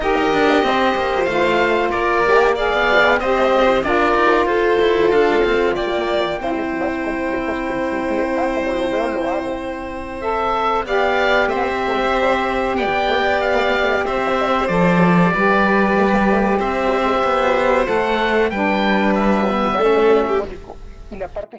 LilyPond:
<<
  \new Staff \with { instrumentName = "oboe" } { \time 4/4 \tempo 4 = 94 dis''2 f''4 d''4 | f''4 dis''4 d''4 c''4 | f''4 g''2.~ | g''1 |
e''4 f''4 e''2 | g''4 f''4 e''4 d''4~ | d''2 e''2 | fis''4 g''4 e''2 | }
  \new Staff \with { instrumentName = "violin" } { \time 4/4 ais'4 c''2 ais'4 | d''4 c''4 ais'4 a'4~ | a'4 d''4 c''2~ | c''1~ |
c''4 d''4 c''2 | d''2 c''2 | b'2 c''2~ | c''4 b'2 a'8. g'16 | }
  \new Staff \with { instrumentName = "saxophone" } { \time 4/4 g'2 f'4. g'8 | gis'4 g'4 f'2~ | f'2 e'2~ | e'1 |
a'4 g'2.~ | g'2. a'4 | g'1 | a'4 d'4. b8 cis'4 | }
  \new Staff \with { instrumentName = "cello" } { \time 4/4 dis'8 d'8 c'8 ais8 a4 ais4~ | ais16 b8. c'4 d'8 dis'8 f'8 e'8 | d'8 c'8 ais4 c'2~ | c'1~ |
c'4 b4 c'2 | b2 c'4 f4 | g2 c'4 b4 | a4 g2 a4 | }
>>